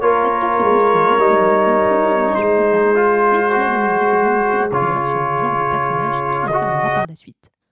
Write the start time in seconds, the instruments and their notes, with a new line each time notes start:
0.00 tuba A#3, trombone F4, horn A#4, trumpet C#5
0.61 tuba G#3
1.17 tuba G3, trombone D#4
2.35 tuba G#3, horn G#4, trumpet C5
2.95 trombone F4
3.51 trombone F#4
4.71 tuba C#3, trombone F4, trumpet C#5
6.47 trombone F#4, trumpet D#5